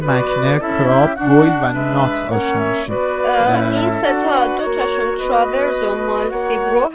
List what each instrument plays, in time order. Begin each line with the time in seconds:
0.00 bassoon B3, clarinet F#4, oboe B4, flute D5
0.58 bassoon C#4, clarinet E4, oboe A4, flute E5
0.89 oboe G4
1.15 clarinet D4, bassoon D4, oboe F#4, flute F#5
1.73 bassoon G#3, oboe B4, flute E5
2.28 bassoon A#3, clarinet C#4, oboe C#5, flute F#5
2.58 flute E5
2.86 bassoon B3, clarinet F#4, oboe B4, flute D5
3.45 bassoon C#4, clarinet E4, flute E5
3.75 oboe A4
4.02 bassoon D4, clarinet F#4, flute F#5
4.32 oboe B4
4.59 bassoon A#3, flute C#5, oboe C#5
5.17 bassoon B3, oboe B4, flute D#5
6.29 bassoon A#3, oboe C#5, flute F#5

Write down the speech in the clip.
مکنر کراب گویل و نات آشنا میشیم. این سه تا دو تاشون تراورز و مالسیبرو